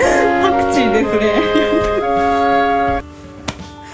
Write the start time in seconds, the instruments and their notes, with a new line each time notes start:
0.00 bassoon C#4, clarinet F4, oboe G#4, flute F5
0.50 clarinet F#4, oboe A#4
1.00 bassoon G#3, clarinet G#4, oboe C5, flute D#5
2.00 bassoon C#4, oboe C#5, flute F5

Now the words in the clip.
パクチーでそれやった